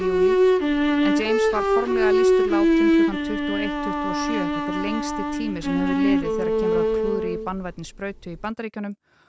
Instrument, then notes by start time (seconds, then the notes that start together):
viola
0.00 F#4
0.60 D4
1.24 A4
1.53 G4
1.86 F#4
2.49 E4
3.11 D4
5.63 C#4
6.22 A3